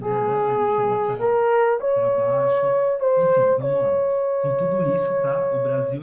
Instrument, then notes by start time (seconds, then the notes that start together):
horn
0.01 G#4
1.19 A#4
1.80 C#5
2.99 C5
3.61 C#5